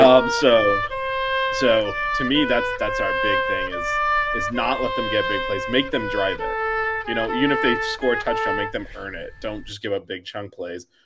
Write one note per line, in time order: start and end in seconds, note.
0.00 0.45 A#4
0.45 0.89 D5
0.89 1.82 C5
1.84 2.30 D5
2.33 2.79 B4
2.79 3.70 C5
3.70 4.52 D5
4.54 5.91 C5
5.91 6.38 B4
6.38 7.05 A4
7.05 7.28 G#4
7.28 7.97 A4
8.00 8.23 G#4
8.26 8.72 A4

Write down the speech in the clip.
Um, so, so to me, that's that's our big thing is is not let them get big plays, make them drive it. You know, even if they score a touchdown, make them earn it. Don't just give up big chunk plays.